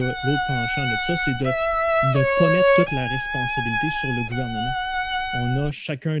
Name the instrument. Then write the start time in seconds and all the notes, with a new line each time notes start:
violin
0.00 F#5
1.44 E5
2.15 C#5
2.86 G#5
4.31 F#5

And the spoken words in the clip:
a l'autre penchant de ça, c'est de ne pas mettre toute la responsabilité sur le gouvernement. On a chacun